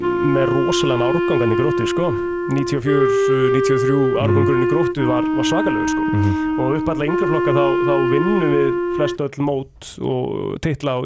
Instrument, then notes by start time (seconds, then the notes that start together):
clarinet
0.00 F4
2.84 G4
4.24 F4
4.94 D#4
7.04 F4